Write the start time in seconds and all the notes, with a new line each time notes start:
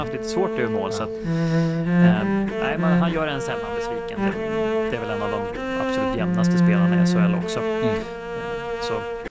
0.01 A3
1.24 E3
1.85 F3
2.16 G3
2.50 A3
2.77 F3
3.12 A#3
4.16 G3
4.32 A3
4.92 A#3
5.55 C4
6.17 F3
7.41 A3
8.01 A#3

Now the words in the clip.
haft lite svårt att göra mål. Ja. Så att, eh, nej, man, han gör en sällan besviken. Det, det, är väl en av de absolut jämnaste spelarna i SHL också. Mm. Eh, så